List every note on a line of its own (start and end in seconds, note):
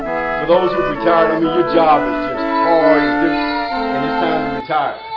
0.00 0.49 E3
0.00 0.49 B3
0.00 0.51 G#4
0.00 0.46 E5
0.49 0.72 F#3
0.49 0.94 F#4
0.49 0.71 A4
0.49 0.94 D5
0.71 0.95 G#3
0.71 0.94 B4
0.94 1.40 A3
0.94 1.40 E4
0.94 1.40 A4
0.94 1.40 C#5
1.40 1.63 G#3
1.40 1.63 B3
1.40 1.87 E4
1.40 1.86 B4
1.64 1.87 A3
1.64 1.86 C#4
1.86 2.32 B3
1.86 2.32 D4
1.86 2.32 B4
1.86 2.79 E5
2.32 2.78 C#4
2.32 2.78 E4
2.32 3.70 A4
2.78 3.69 D4
2.78 3.70 D4
2.78 4.60 F5
3.69 4.60 A3
3.69 4.60 C4
3.69 4.60 C5